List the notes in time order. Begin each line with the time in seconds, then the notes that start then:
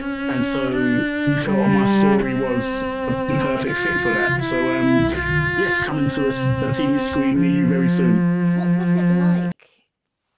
0.00 C#4
0.72 D4
1.46 G3
2.22 C4
3.66 F4
4.39 E4
5.15 F4
5.88 C4
7.35 F3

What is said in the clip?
And so he felt my story was the perfect fit for that. So, um, yes, coming to a, a TV screen near you very soon what was it like